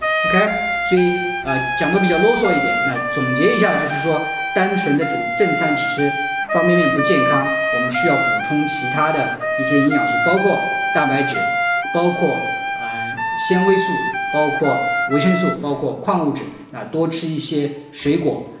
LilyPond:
\new Staff \with { instrumentName = "trumpet" } { \time 4/4 \tempo 4 = 123 dis''4 f''4 g''4 gis''4 | g''4 f''4 d''2 | g''2~ g''16 f''4.~ f''16~ | f''16 g''4 dis''4 d''4 dis''8.~ |
dis''16 f''4 g''2 dis''8.~ | dis''16 f''4 g''2 f''8.~ | f''16 g''2~ g''8. a''4~ | a''4 g''4 f''4 e''4 | }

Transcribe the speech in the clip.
，OK。所以呃讲的比较啰嗦一点，那总结一下就是说。单纯的煮正餐只吃方便面不健康，我们需要补充其他的一些营养素，包括蛋白质，包括呃纤维素，包括维生素，包括矿物质。那多吃一些水果，